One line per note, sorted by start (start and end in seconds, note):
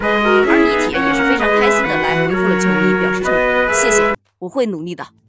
0.00 0.43 G#3
0.00 0.25 G#4
0.00 0.21 B4
0.00 0.42 D#5
0.24 0.47 F#4
0.24 0.46 A#4
0.42 0.66 C#4
0.42 0.70 E4
0.42 0.93 G#4
0.42 0.88 E5
0.69 0.92 B3
0.69 0.93 D#4
0.92 1.37 A#3
0.92 1.39 C#4
0.92 1.16 C#5
0.92 1.39 F#5
1.17 1.39 A#4
1.37 1.83 G#3
1.37 1.85 G#4
1.37 2.31 B4
1.37 1.61 D#5
1.61 1.83 E5
1.83 2.08 D#3
1.83 3.66 F#4
1.83 2.29 F#5
2.09 2.29 E3
2.29 3.21 F#3
2.29 3.22 A#4
2.29 3.22 C#5
3.22 3.69 B3
3.22 4.15 B4
3.22 3.68 D#5
3.66 3.91 A#3
3.66 4.13 G#4
3.66 4.14 E5
3.91 4.14 G#3